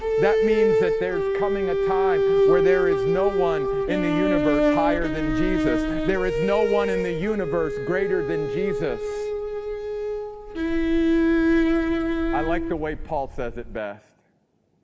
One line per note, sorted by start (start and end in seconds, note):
0.00 1.10 A4
1.10 3.88 G4
3.88 4.99 D4
5.02 6.13 D#4
6.14 7.22 A#4
7.22 10.55 G#4
10.55 12.77 E4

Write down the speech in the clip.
That means that there's coming a time where there is no one in the universe higher than Jesus. There is no one in the universe greater than Jesus. I like the way Paul says it best.